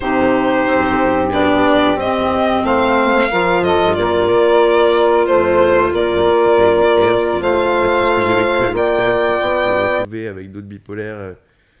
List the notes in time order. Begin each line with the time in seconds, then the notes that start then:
0.00 C3 D#4 G4 C5
0.66 C4
1.31 B3 D4 D5
1.95 C4 D#5
2.63 A3 C5 F5
3.29 F3 F4 A#4
3.63 A4 D#5
3.93 A#3 A#4 D5
5.26 A3 C5
5.92 A#3 A#4 D5
7.40 A3 C5 F5
8.73 A#3 D5 G5
9.41 B3